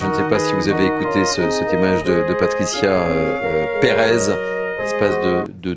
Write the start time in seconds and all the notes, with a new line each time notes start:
0.00 D#3 F#4 A#4 D#5
0.31 G#4 B4
0.69 D#4 F#4 A#4
1.02 C#4 F4
1.35 C4 D#4 G#4
1.66 A#3 A#4
2.03 G#3 G#4 C5
2.72 C#4 C#5 F5
3.05 C4
3.41 A#3 A#4
3.73 G#3
4.08 F#3 D#5
4.76 G#3 G#4 C5
5.10 F#4